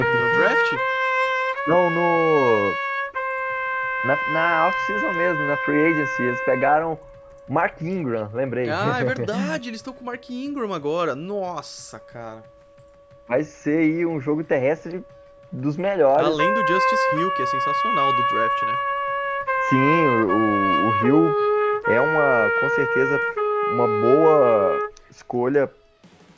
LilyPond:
\new Staff \with { instrumentName = "trumpet" } { \time 4/4 \tempo 4 = 77 ais'4 c''4 cis''2 | c''1~ | c''8. cis''2.~ cis''16~ | cis''1~ |
cis''1~ | cis''4 c''4 cis''2~ | cis''4 c''4 cis''4 gis'4 | ais'2 gis'2 | }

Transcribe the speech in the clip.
No draft? Não, no. Na, na off-season mesmo, na free agency. Eles pegaram Mark Ingram, lembrei. Ah, é verdade, eles estão com o Mark Ingram agora. Nossa, cara. Vai ser aí um jogo terrestre dos melhores. Além do Justice Hill, que é sensacional do draft, né? Sim, o, o Hill é uma, com certeza, uma boa escolha